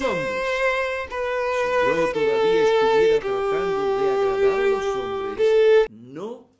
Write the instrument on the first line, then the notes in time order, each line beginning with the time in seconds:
violin
0.00 C5
1.10 B4
2.13 A4
3.22 G4
5.37 A4